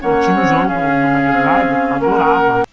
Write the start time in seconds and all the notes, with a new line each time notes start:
0.00 A#3 C#4 C#5 F#5
0.34 C4
0.67 C#4 G#4 F5
1.32 C4
1.99 A#3 A#4 F#5